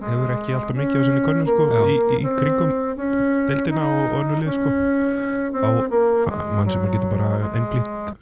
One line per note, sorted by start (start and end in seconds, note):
0.00 0.74 G#3
0.74 1.45 C#4
1.45 2.19 A#3
2.23 2.96 C4
2.96 3.68 C#4
3.68 4.42 D#4
4.44 5.52 C#4
5.52 5.89 C4
5.90 6.27 A#3
6.28 6.64 G#3
6.64 7.38 F#3
7.40 8.13 G#3